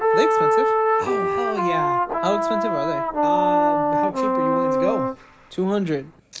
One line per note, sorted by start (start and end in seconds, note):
0.00 1.03 A4
1.05 1.56 G4
1.56 2.08 F4
2.13 3.13 E4
3.13 4.12 D4
4.12 5.16 C4